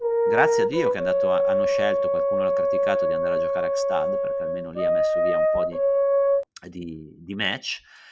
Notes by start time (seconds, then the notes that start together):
0.00 A#4
0.72 B4
0.96 C#5
4.75 D#5
5.71 C#5